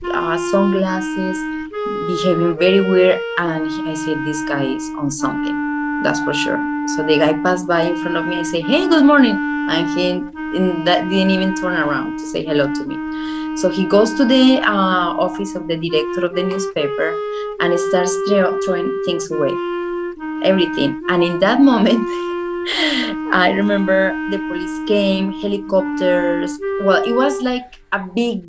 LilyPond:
\new Staff \with { instrumentName = "clarinet" } { \time 4/4 \tempo 4 = 70 f'4 dis'4 gis'4 ais'4 | dis'2 d'2~ | d'4 dis'4 d'2 | dis'2~ dis'8 d'8 dis'4~ |
dis'2~ dis'8 f'8 g'8 gis'8~ | gis'8 g'2 f'4 dis'8~ | dis'8 f'8 dis'8 f'4 dis'4.~ | dis'2 d'4 g'4 | }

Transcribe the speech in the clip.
uh, sunglasses, behaving very weird. And I said, this guy is on something, that's for sure. So the guy passed by in front of me. I say, hey, good morning. And he in that didn't even turn around to say hello to me. So he goes to the uh, office of the director of the newspaper and starts throwing things away, everything. And in that moment, I remember the police came, helicopters. Well, it was like a big,